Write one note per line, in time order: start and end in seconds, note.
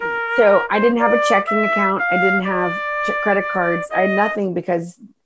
0.00 0.72 A#4
0.72 0.96 C5
0.99 1.46 D5
1.46 1.94 E5
1.98 2.44 F5
2.44 3.90 D5
3.90 4.39 D#5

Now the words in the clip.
So i didn't have a checking account. I didn't have credit cards. I had nothing because